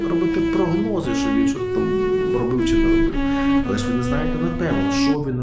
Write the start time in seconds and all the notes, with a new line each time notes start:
0.00 E4
1.03 C#4
1.55 F#4
2.58 E4
3.13 C#4
3.63 B3
4.67 C#4